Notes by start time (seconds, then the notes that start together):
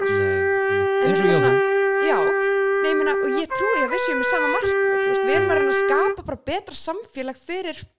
0.00 G4
3.50 C5
3.90 B4
4.62 G4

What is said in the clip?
allt. Nei, einmitt. En eins og ég og þú. Já, nei, ég meina, og ég trúi að við séum með sama markmið, þú veist, við erum að reyna að skapa bara betra samfélag fyrir